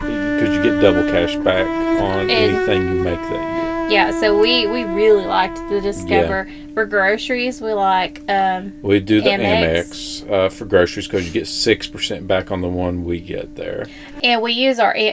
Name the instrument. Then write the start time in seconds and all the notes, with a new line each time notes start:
cello
0.00 D4
1.54 E4
2.06 F#4
3.07 E4
6.10 D4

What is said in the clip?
because you get double cash back on And- anything you make that year. Yeah, so we we really liked the Discover for groceries. We like um We do the Amex. Amex, uh, for groceries because you get six percent back on the one we get there. And we use our